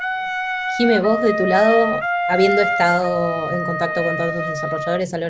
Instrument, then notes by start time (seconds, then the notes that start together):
trumpet
0.00 F#5
1.02 D#5
2.01 F5
3.02 D#5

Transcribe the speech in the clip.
Jime, vos de tu lado, habiendo estado en contacto con todos los desarrolladores a lo